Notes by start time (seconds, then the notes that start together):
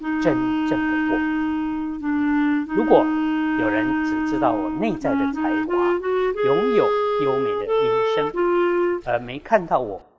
0.00 D#4
1.99 D4
2.65 D#4
5.00 C#4
5.32 D#4
5.66 F4
6.00 F#4
6.33 G#4
7.65 A4
8.33 F4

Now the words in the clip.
真正的我。如果有人只知道我内在的才华，拥有优美的音声，而没看到我